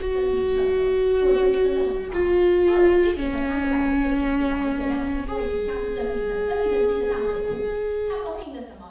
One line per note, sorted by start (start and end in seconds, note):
0.00 2.11 F#4
2.12 3.16 F4
3.16 5.27 C#4
5.27 8.43 G#4